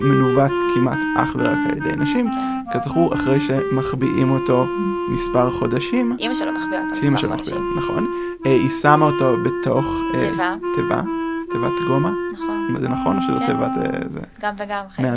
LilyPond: \new Staff \with { instrumentName = "clarinet" } { \time 4/4 \tempo 4 = 136 g'4 f'4 dis'4 d'4 | dis'8 d'8 c'4 ais8 c'8 d'4 | g'4 f'2.~ | f'2 dis'2~ |
dis'4 f'2 e'4 | f'2 e'2 | f'4 e'4 f'2 | e'4 c'2. | }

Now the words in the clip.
מנווט כמעט אך ורק על ידי נשים. כן. כזכור, אחרי שמחביאים אותו מספר חודשים, אימא שלו מחביאה שאימא מספר חודשים. מחביאה, נכון, אה, היא שמה אותו בתוך... אה, תיבה, תיבה, תיבת גומה, נכון. זה נכון או שזו כן. תיבת... אה, זה? גם וגם, חיים